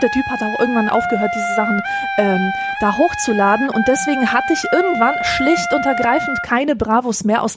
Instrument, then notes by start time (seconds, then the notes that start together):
trumpet
0.00 G#5
0.93 F5
1.84 G5
2.75 G#5
3.71 G5
4.62 F5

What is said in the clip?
der Typ hat auch irgendwann aufgehört, diese Sachen ähm, da hochzuladen und deswegen hatte ich irgendwann schlicht und ergreifend keine Bravos mehr, aus